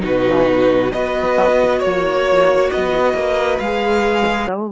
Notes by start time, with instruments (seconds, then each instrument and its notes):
0.00 cello B2, viola D#4, violin F#4 B4
0.92 cello B3, viola F#4, violin B4 D#5
1.79 cello A#3, violin C#5
2.71 cello B3, violin B4 D#5
3.14 cello A#3
3.59 cello G#3, viola G#4, violin F5